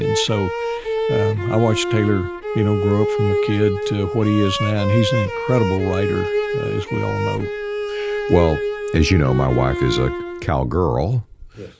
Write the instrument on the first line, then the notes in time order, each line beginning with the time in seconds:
violin
0.00 A4
0.28 A#4
0.83 A4
1.37 F4
2.41 G#4
4.22 C#5
4.77 C5
5.27 A#4
5.79 G#4
6.87 A#4
7.40 G#4
9.25 F#4
9.48 F4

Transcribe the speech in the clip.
And so um, I watched Taylor, you know, grow up from a kid to what he is now, and he's an incredible writer, uh, as we all know. Well, as you know, my wife is a cowgirl, yes.